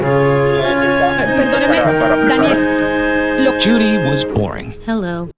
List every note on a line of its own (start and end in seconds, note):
0.00 0.61 C#3
0.00 1.25 F4
0.00 0.62 G#4
0.00 0.63 C#5
0.62 1.23 C#4
0.62 1.23 C#5
0.62 1.85 G#5
1.24 1.84 D#4
1.24 4.31 D#4
1.24 1.86 C5
1.84 2.45 D#3
1.84 2.47 A#4
1.84 2.42 G5
2.42 4.30 G#3
2.42 4.31 C5
2.42 4.26 G#5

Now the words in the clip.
Eh, perdóneme, Daniel. Judy was boring. Hello.